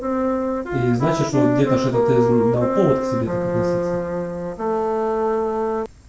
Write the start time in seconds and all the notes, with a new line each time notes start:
0.00 C4
0.64 F4
0.99 E4
1.32 D4
1.64 C4
1.92 A#3
2.59 C4
3.26 F3
4.57 A3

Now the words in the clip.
И значит, что где-то что-то ты дал повод к себе так относиться.